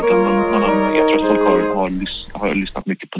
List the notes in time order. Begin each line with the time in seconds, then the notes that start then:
0.00 A#3 F4 A#4 C#5
0.35 G#3
0.62 G3 D#4
0.91 D#3
1.21 G#3 G#4 C5